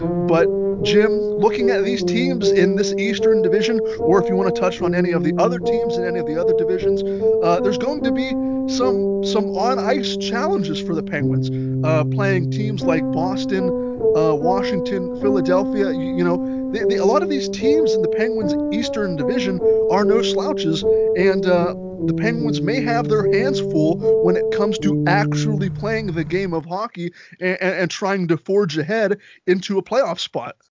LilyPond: \new Staff \with { instrumentName = "tuba" } { \time 4/4 \tempo 4 = 75 f8 g8 gis4 g8 f8 g4 | a4 ais4 f4 ais4 | a8 g8 a8 b8 c'4 g4~ | g2 c2 |
c'4 b8 a8 b4 c'4~ | c'4 g4 a4 d'8 cis'8 | b8 a8 g4 a8 g8 fis8 e8 | d4 g4 a4 d4 | }